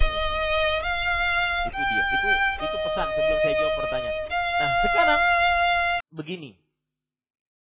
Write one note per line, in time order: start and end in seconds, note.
0.00 0.82 D#5
0.82 1.68 F5
1.72 2.58 G5
2.59 4.29 D#5
4.29 6.00 F5